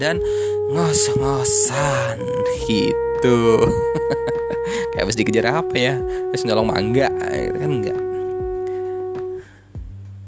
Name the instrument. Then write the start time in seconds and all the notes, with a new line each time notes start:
horn
0.00 G#4
1.71 C#5
2.17 B4
2.58 A#4
5.14 F#4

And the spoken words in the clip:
dan ngos-ngosan gitu. Kayak habis dikejar apa ya? Habis nolong mangga, kan enggak.